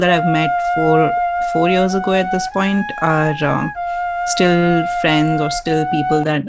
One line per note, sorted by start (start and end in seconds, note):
0.00 1.87 F5
1.87 2.49 F#5
2.50 3.74 G#5
3.74 5.62 F5
5.64 6.24 F#5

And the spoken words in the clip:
that I've met for four years ago at this point are uh, still friends or still people that